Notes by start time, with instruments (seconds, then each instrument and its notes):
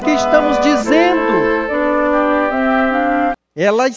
0.00 bassoon G#3, clarinet B3, oboe B4, flute E5
0.41 flute D5
0.83 bassoon A3, clarinet E4, oboe A4, flute C5
1.68 bassoon B3, clarinet D4, flute D5
2.12 oboe G4
2.50 clarinet C4, bassoon C4, flute E5
2.90 clarinet D4, flute F5